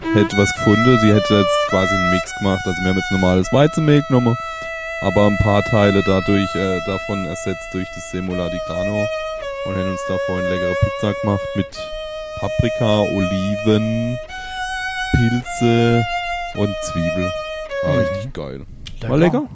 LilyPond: \new Staff \with { instrumentName = "violin" } { \time 4/4 \tempo 4 = 105 e'8 fis''8 e''4 d''4 e''4 | fis''2 e''2~ | e''1~ | e''2~ e''8 dis''4.~ |
dis''8 cis''2.~ cis''8~ | cis''8 dis''2.~ dis''8~ | dis''4 fis''2 f''4~ | f''4 dis''2 cis''4 | }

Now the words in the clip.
hätte was gefunden. Sie hätte jetzt quasi einen Mix gemacht. Also wir haben jetzt normales Weizenmehl genommen, aber ein paar Teile dadurch äh, davon ersetzt durch das Semula di Grano und haben uns da vorhin leckere Pizza gemacht mit Paprika, Oliven, Pilze und Zwiebel. War Mhm. richtig geil. War lecker?